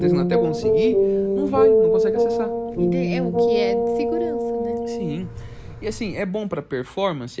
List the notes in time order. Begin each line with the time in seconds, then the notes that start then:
0.00 F3
0.31 A#3
0.62 A3
0.91 G3
1.54 A3
2.14 A#3
2.77 F3
3.33 A#3